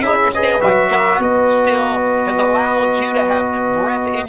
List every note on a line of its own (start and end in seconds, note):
0.00 0.59 C#4
0.00 0.32 E4
0.00 0.33 G#4
0.00 0.31 E5
0.33 0.60 G#4
0.33 0.90 B4
0.33 0.61 D#5
0.60 1.19 F#3
0.60 4.26 F#4
0.60 1.19 E5
0.90 1.19 A#4
1.19 4.26 B3
1.19 4.26 B4
1.19 4.26 D#5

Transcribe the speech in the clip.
you understand why God still has allowed you to have breath in